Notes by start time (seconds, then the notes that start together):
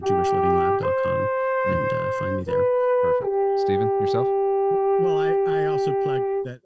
0.01 G4
0.81 C5
2.47 B4
3.22 G4